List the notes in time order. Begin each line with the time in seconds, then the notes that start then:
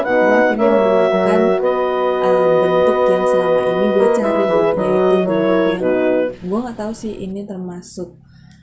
0.00 B2 D#4 B4 F#5
0.57 A#3 C#4 C#5 E5
0.80 F#4
1.10 F#3 A#4
1.58 B3 B4 D#5
3.98 A#3
4.19 G#3 E4 E5
4.47 E3 G#4
4.75 F#3 F#4 D#5
5.26 E4 A#4 C#5
5.77 B2 D#4 F#4 B4